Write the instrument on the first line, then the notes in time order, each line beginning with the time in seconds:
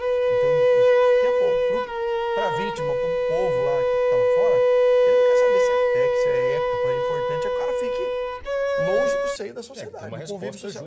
violin
0.00 B4
1.87 A#4
2.77 B4
8.45 C#5